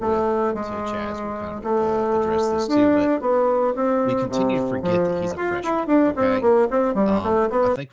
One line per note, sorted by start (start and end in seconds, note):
0.00 0.54 A3
0.54 1.61 G#3
1.63 2.67 A3
2.67 3.20 D4
3.20 3.74 B3
3.75 4.28 C4
4.28 4.81 C3
4.81 5.35 F3
5.35 5.62 F4
5.63 5.87 E4
5.87 6.13 D4
6.16 6.41 C4
6.41 6.68 A#3
6.70 6.94 C4
6.94 7.21 G3
7.23 7.50 A3
7.50 7.76 B3